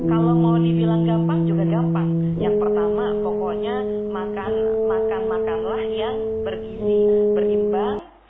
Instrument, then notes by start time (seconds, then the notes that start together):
tuba
0.00 E3
2.39 G#3
4.44 A3
6.80 G#3